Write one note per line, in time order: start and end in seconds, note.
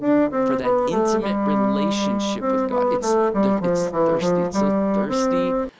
0.00 0.30 D4
0.31 0.61 C4
0.62 0.90 B3
0.90 1.20 A3
1.21 2.39 G3
2.39 2.69 C4
2.69 2.99 B3
3.01 3.31 A3
3.33 3.60 G3
3.60 3.90 F3
3.91 4.20 E3
4.20 4.50 F3
4.53 5.08 G3
5.08 5.68 C4